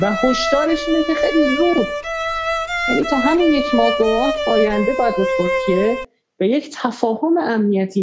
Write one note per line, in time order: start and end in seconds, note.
0.00 0.67 E5
0.67 2.02 D5
2.03 2.67 E5
2.67 3.01 F5
3.03 3.36 E5
3.39 4.03 D5
4.03 4.36 D#5
4.36 4.69 D5
4.70 6.05 C5